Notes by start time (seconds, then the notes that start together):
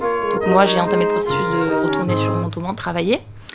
0.00 A#3 F4 A#4 C#5
0.21 G#3
0.40 G3 D#4 D#5
0.65 C#5
0.85 G#3 G#4 C5
1.25 C#3 F4 A#4
1.65 D#3 D#4 G4
1.86 C#4
2.05 G#2 C4 D#4 G#4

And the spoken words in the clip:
Donc moi, j'ai entamé le processus de retourner sur Montauban travailler.